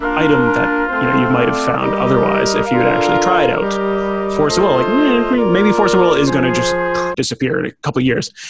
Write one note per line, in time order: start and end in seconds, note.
0.00 0.87 A#3
0.00 0.89 D4
0.00 1.79 F4
0.00 0.88 A#4
0.88 1.78 A3
0.88 1.78 C4
0.88 1.32 C5
1.34 1.78 D5
1.78 2.68 G3
1.78 2.69 G4
1.78 4.47 A#4
1.78 2.65 D#5
2.65 3.59 D3
2.65 3.58 F4
2.65 3.54 F5
3.58 4.47 G3
3.58 4.48 G4
3.58 5.38 D#5
4.47 5.37 A3
4.47 7.14 F4
4.47 5.37 C5
5.37 6.27 A#3
5.37 6.26 A#4
5.37 6.25 D5
6.25 7.14 F3
6.25 7.14 G#4
6.25 7.14 C5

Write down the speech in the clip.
item that you know you might have found otherwise if you had actually tried out Force of Will. Like, yeah, maybe Force of Will is going to just disappear in a couple years.